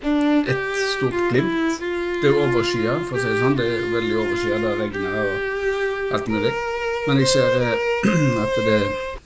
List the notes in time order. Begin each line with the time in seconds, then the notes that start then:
0.02 D4
0.45 G4
1.11 F4
1.36 E4
1.80 F4
3.13 G4
3.56 F4
4.92 G4
6.28 A#4
7.19 C5
7.59 A#4
8.04 C5